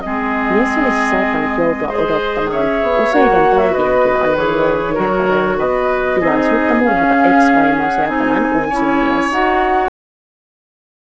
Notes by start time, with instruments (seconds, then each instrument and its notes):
0.00 bassoon G#3, clarinet C4, oboe G#4, flute D#5
1.88 clarinet G#4, oboe C5
2.51 bassoon C#4, oboe C#5, flute E5
2.82 bassoon B3
3.11 bassoon A#3, clarinet F#4, flute F#5
3.58 flute E5
3.72 bassoon B3, oboe B4, flute D#5
4.36 bassoon E3, clarinet G#4, flute C#5
4.94 bassoon F#3, clarinet F#4, oboe A#4
5.58 bassoon B3, oboe B4, flute D#5
6.20 bassoon C4, clarinet D#4, oboe G#4
6.81 clarinet C#4, bassoon C#4, flute F5
7.77 flute F#5
8.05 bassoon C4, clarinet D#4, flute G#5
8.69 bassoon C#4, clarinet E4, oboe C#5
9.30 bassoon D#4, clarinet F#4, flute F#5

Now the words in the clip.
Mies olisi saattanut joutua odottamaan useiden päivienkin ajan joen pientarella tilaisuutta murhata ex-vaimonsa ja tämän uusi mies.